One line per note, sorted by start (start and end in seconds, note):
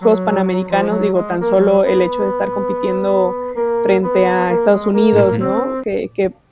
0.01 0.69 F#3
0.69 0.89 F3
0.89 1.12 F#3
1.14 1.37 G#3
1.40 1.57 A#3
1.57 1.80 F#3
1.84 3.55 B3
3.55 4.00 A#3
4.01 4.47 B3
4.47 4.70 A#3
4.70 4.92 G#3
4.92 5.38 A#3
5.38 5.84 C4